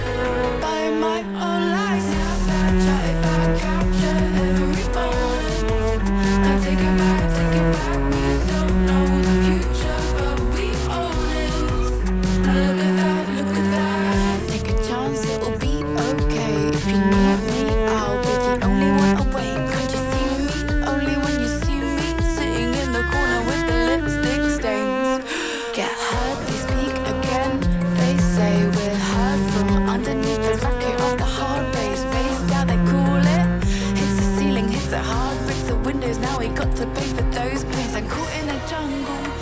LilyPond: \new Staff \with { instrumentName = "cello" } { \time 4/4 \tempo 4 = 50 b8 a8 g4 fis8 e8 fis4 | b8 a8 g8 fis8 e8 cis8 fis4 | b,2 fis4 g4 | a4 d4 g8 a8 b8 g8 |
c'4 d'4 e'4 f'8 e'8 | d'8 c'8 ais4 c'4 f4 | g4 a8 b8 c'4 f4 | g4 c2. | }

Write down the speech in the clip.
by my chance, it'll be okay. If you need me, I'll be the only one awake. Can't you see me? Only when you see me sitting in the corner with the lipstick stains. Get heard, they speak again. They say we're heard from underneath the racket of the hard bass. Bass down, they call it. Hits the ceiling, hits it hard, breaks the windows. Now we got to pay for those pains. I'm caught in a jungle